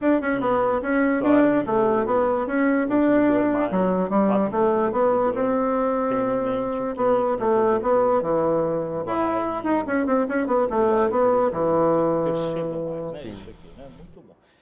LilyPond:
\new Staff \with { instrumentName = "bassoon" } { \time 4/4 \tempo 4 = 146 d'8 cis'8 b4 cis'4 d'4 | a4 b4 cis'4 d'4~ | d'4 fis4 g4 a4 | b4 c'2.~ |
c'4 b4 a4 b4 | e2 e'4. dis'8 | cis'8 c'8 cis'8 b8 a4 b4 | e1 | }